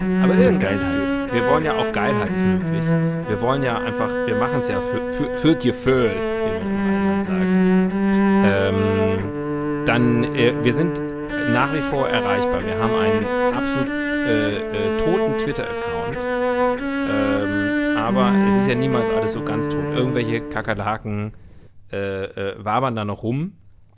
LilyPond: \new Staff \with { instrumentName = "cello" } { \time 4/4 \tempo 4 = 93 fis4 cis'4 b8 a8 gis8 fis8 | e4 b2.~ | b4~ b16 a4 g4 fis8.~ | fis16 g4 a4 d4.~ d16~ |
d4. d'8 cis'8 b4 a8~ | a8 b8 cis'8 d'4 a4. | ais4 b4 cis'4 d'4 | g4 a4 d2 | }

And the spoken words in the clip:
aber Oder irgendein Geilheit. Gefühl. Wir wollen ja auch Geilheit ist möglich. Wir wollen ja einfach, wir machen es ja für, für, für dir Föhl, wie man im Rheinland sagt. Ähm, dann, äh, wir sind nach wie vor erreichbar. Wir haben einen absolut äh, äh, toten Twitter-Account. Ähm, aber es ist ja niemals alles so ganz tot. Irgendwelche Kakerlaken äh, äh, wabern da noch rum.